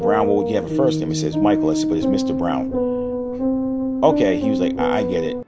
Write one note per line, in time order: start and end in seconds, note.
0.00 0.66 A#3
0.66 1.32 D#3
1.32 2.00 D#4
2.01 2.69 C4
2.71 3.39 B3
3.39 4.07 C4
4.08 4.40 D4
4.40 4.74 C4
4.77 5.43 B3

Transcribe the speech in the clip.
Brown. Well, you have a first name. He says, Michael. I said, But it's Mr. Brown. Okay. He was like, I, I get it.